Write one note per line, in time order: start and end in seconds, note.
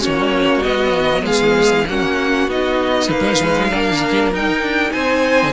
0.00 0.65 A#3
0.00 0.61 C#4
0.00 1.23 F#4
0.00 0.62 C#5
0.62 1.85 B3
0.62 1.22 B3
0.62 1.23 D#5
1.22 1.83 G#3
1.22 1.87 G#4
1.22 1.86 F5
1.87 2.47 A#3
1.87 2.49 C#4
1.87 3.06 F#4
1.87 2.49 F#5
2.47 3.08 B3
2.47 3.71 D#4
2.47 3.10 D#5
3.06 3.40 A#3
3.06 3.68 B4
3.06 4.33 F5
3.41 3.72 G#3
3.70 4.32 A#3
3.70 4.32 D4
3.70 4.92 A#4
4.32 4.62 D#4
4.32 5.52 D#4
4.32 4.92 G5
4.62 4.92 D4
4.92 5.52 C4
4.92 5.52 C5
4.92 5.52 G#5